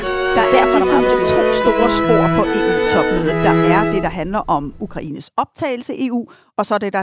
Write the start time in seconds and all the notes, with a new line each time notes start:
0.00 A#3 F#4 C#5 F#5
0.41 E5
0.80 B3 B4 D#5
1.20 A3
1.62 G#3 E4 E5
2.03 E3
2.42 B3 A4 F#5
2.84 D#4
3.22 E3 E4 G#4 E5